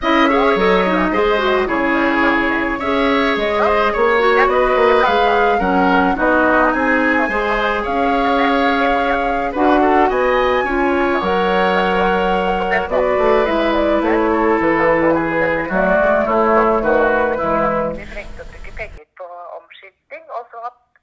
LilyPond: <<
  \new Staff \with { instrumentName = "flute" } { \time 4/4 \tempo 4 = 107 e''4 dis''2 cis''4~ | cis''4 e''4 dis''4 cis''4 | dis''4 f''4 fis''4 dis''4 | gis''2 f''2~ |
f''4 fis''4 gis''2 | fis''2. d''4 | e''8 d''8 cis''4 b'2 | d''4 cis''4 b'2 | }
  \new Staff \with { instrumentName = "oboe" } { \time 4/4 dis''8 cis''4. c''4 gis'4~ | gis'4 cis''4. c''8 cis''4 | b'2 ais'4 fis'4 | gis'4 c''4 cis''2~ |
cis''4 b'8 a'8 dis''4 cis''4~ | cis''2. b'4~ | b'4. a'4. gis'4 | fis'4 e'4 fis'4 e'4 | }
  \new Staff \with { instrumentName = "clarinet" } { \time 4/4 e'8 gis'8 a'8 dis'8 gis'8 fis'8 e'4~ | e'4 gis'2~ gis'8 fis'8~ | fis'4 gis'4 cis'4 dis'4~ | dis'4 gis'2.~ |
gis'4 fis'2 f'4 | ais'2. fis'4 | e'1 | a2. gis4 | }
  \new Staff \with { instrumentName = "bassoon" } { \time 4/4 cis'4 fis4 gis4 cis4~ | cis4 cis'4 gis4 ais4 | b8 ais8 gis4 fis4 b4 | c'4 gis4 cis'2~ |
cis'4 d'4 b4 cis'4 | fis2. b8 a8 | gis4 a4 e2 | fis8 gis8 a4 dis4 e4 | }
>>